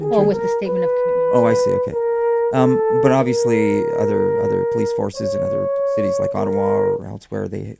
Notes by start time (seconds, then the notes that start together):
0.00 G#4
0.32 A#4
0.64 B4
1.92 A#4
2.53 A4
3.17 A#4
5.14 C#5
6.36 A#4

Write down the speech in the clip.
In well, with of- the statement of commitment. Oh, I see. Okay, um, but obviously, other other police forces in other cities like Ottawa or elsewhere, they